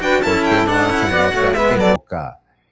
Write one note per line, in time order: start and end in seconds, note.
0.00 0.23 D4
0.00 0.22 F#4
0.00 0.22 B4
0.00 0.22 G5
0.22 0.66 C#4
0.22 0.67 E4
0.22 1.10 A4
0.22 0.44 A5
0.44 0.66 G5
0.66 0.85 D4
0.66 0.89 D4
0.66 1.53 F#5
0.85 1.07 C#4
0.85 1.09 E4
1.09 1.31 B3
1.09 1.54 F#4
1.09 1.32 D5
1.33 1.54 A3
1.33 1.55 C#5
1.53 1.76 G#3
1.53 1.96 B3
1.53 1.76 B4
1.53 1.75 E5
1.76 1.96 F#3
1.76 1.96 A4
1.76 1.96 D5